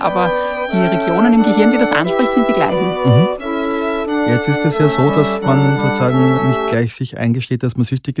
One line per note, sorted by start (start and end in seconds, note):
0.00 0.67 B3
0.00 0.68 B4
0.00 0.67 D5
0.00 1.35 G5
0.67 1.35 C#4
0.67 2.02 A4
0.67 1.36 E5
1.36 2.03 D4
1.36 2.03 D5
1.36 2.04 F#5
2.02 2.69 E4
2.02 2.69 G4
2.02 3.38 B4
2.02 2.68 E5
2.68 3.36 B3
2.68 3.37 F#4
2.68 3.36 D5
3.37 4.04 C#4
3.37 4.06 E4
3.37 6.44 A4
3.37 4.07 E5
4.04 4.72 D4
4.04 4.73 D4
4.04 4.72 F#5
4.72 5.06 A3
4.72 5.39 C#4
4.72 5.39 E5
5.06 5.40 G3
5.39 5.74 F#3
5.39 6.06 D4
5.39 6.08 F#5
5.75 6.08 G3
6.07 6.75 A3
6.07 6.74 C#4
6.07 6.75 E5
6.44 6.75 G4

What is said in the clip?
Aber die Regionen im Gehirn, die das anspricht, sind die gleichen. Mhm. Jetzt ist es ja so, dass man sozusagen nicht gleich sich eingesteht, dass man süchtig